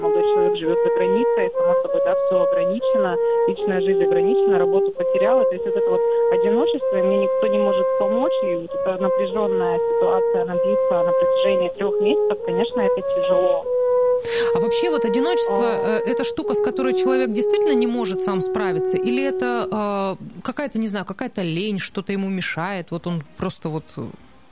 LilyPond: \new Staff \with { instrumentName = "horn" } { \time 4/4 \tempo 4 = 97 gis'4 ais'4. c''8 cis''4~ | cis''8 c''8 ais'8. gis'16 g'2 | c''4 ais'2 c''4~ | c''2 cis''8 c''8 ais'4~ |
ais'4 c''2 gis'4 | ais'8 b'8 cis''4 b'4 ais'4~ | ais'2~ ais'8 gis'8 fis'4 | gis'4 fis'2. | }